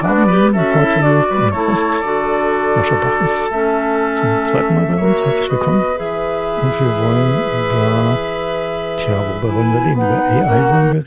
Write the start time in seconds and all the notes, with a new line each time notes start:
0.00 B3 D4 F#4 D5
0.26 G4 B4
0.52 C#4 F#4 A4 E5
0.80 E4
1.01 D4 F#4 D5
1.30 G3 B4
1.50 A3 E4 A4 C#5
2.00 D3 F#4 D5
3.50 A3 C#4 E5
4.96 A#3 F#4 C#5
5.48 B3 B4 D#5
5.96 E3 G#4 E5
9.45 E4 G#5
9.93 B3 D#4 F#5
10.45 A#3 C#4 F#4
10.68 D#4